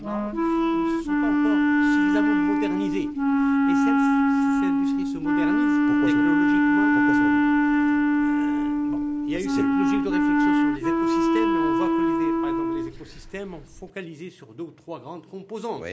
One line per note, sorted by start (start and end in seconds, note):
0.00 0.33 G#3
0.33 1.03 E4
1.04 3.12 D4
3.12 5.21 C#4
5.21 9.40 D4
9.40 10.07 C#4
10.07 10.76 D4
10.80 12.90 E4